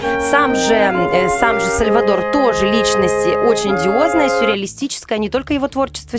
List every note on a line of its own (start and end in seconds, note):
0.00 0.47 A#3
0.00 0.46 C#4
0.00 0.91 A#4
0.00 0.88 G5
0.47 0.92 C4
0.47 0.93 D#4
0.88 1.82 C#4
0.88 1.38 F4
0.88 1.37 G#4
0.88 1.79 F5
1.37 1.82 G4
1.37 1.81 A#4
1.81 3.64 G#3
1.81 4.54 G#4
1.81 3.63 C5
1.81 3.63 D#5
3.65 4.54 C#4
3.65 4.11 C#5
3.65 4.54 F5
4.11 4.54 C5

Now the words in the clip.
Сам же, э, сам же Сальвадор тоже личность очень идиозная, сюрреалистическая, не только его творчество